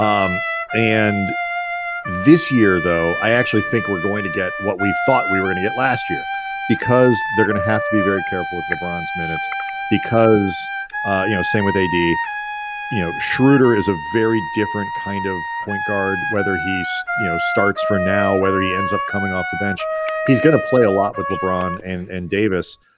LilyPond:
\new Staff \with { instrumentName = "trumpet" } { \time 4/4 \tempo 4 = 88 e''4 f''2 d''4~ | d''2. f''4 | g''2 a''4 d''4 | g''1 |
gis''4 ais''4 gis''2 | ais''2. gis''4 | fis''4 f''4 dis''4 cis''4 | fis''4 dis''2 cis''4 | }